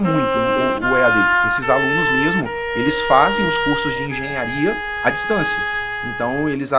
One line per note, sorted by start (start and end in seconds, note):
0.03 0.80 C4
0.80 1.61 F4
1.61 2.43 A4
2.44 4.09 A#4
4.09 6.56 G#4